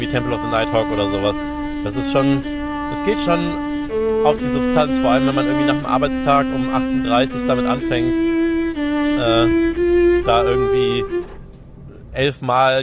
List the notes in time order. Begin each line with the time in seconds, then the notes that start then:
0.00 D4
1.93 C#4
2.43 D4
3.89 A3
4.39 B3
4.85 C4
5.33 D4
5.85 C4
7.30 B3
7.80 E4
8.74 D4
9.25 E4
9.75 F4
10.23 G4
11.10 F4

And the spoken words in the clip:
wie Temple of the Nighthawk oder sowas. Das ist schon, es geht schon auf die Substanz, vor allem wenn man irgendwie nach dem Arbeitstag um 18.30 Uhr damit anfängt, äh, da irgendwie elfmal